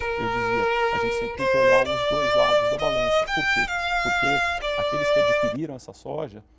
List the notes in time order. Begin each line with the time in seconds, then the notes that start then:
0.00 A#4
1.38 C5
1.85 D5
2.79 D#5
3.27 G5
3.67 F5
4.61 D5